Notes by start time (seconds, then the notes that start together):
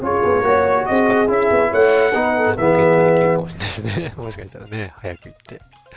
0.00 C#4 F4 G#4 C#5
0.23 B3
0.41 A#3 F#4 C#5
0.85 C4 G#4 D#5
1.27 C#4 E4 E5
1.50 B3
1.70 A3 C#5 F#5
2.14 B3 D#4 B4
2.36 A4
2.56 E3 B3 G#4 E5